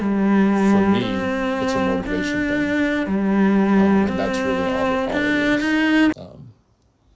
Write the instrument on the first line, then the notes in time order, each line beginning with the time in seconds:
cello
0.00 G3
1.01 C4
2.06 D4
3.06 G3
4.08 C4
5.12 D4
5.60 D#4